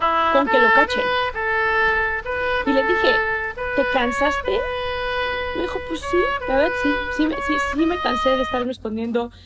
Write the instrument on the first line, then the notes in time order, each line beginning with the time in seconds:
oboe
0.00 E4
0.46 A4
0.87 B4
1.34 A4
2.24 B4
2.65 A4
3.56 B4
4.00 C#5
4.43 B4
6.01 C#5
6.40 B4
7.31 C#5
7.78 D#5